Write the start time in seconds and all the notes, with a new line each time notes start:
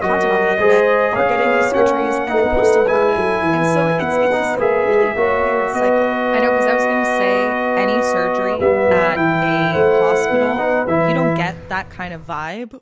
0.00 F#3 F#4 A#4 D#5
0.58 G#3 G#4 C5
1.11 C#4 C#5 F5
1.43 B3
1.71 A#3 C#4 F#5
2.28 A3 D#4 B4
2.43 B3
2.59 A3
2.87 G#3 E4 G#5
3.15 F#3 A4
3.41 E3 B4
3.99 B3 F#5
4.32 D#4
4.59 A#3 G#4 E5
4.86 G#3
5.15 A#3 F#4 C#5
5.72 B3 B4 D#5
8.59 G3 B3 E5
8.88 F#3
9.13 E3 E4 G5
9.71 A3 C5 F#5
10.26 B3 B4
10.58 D#4
10.87 E3 E4 E5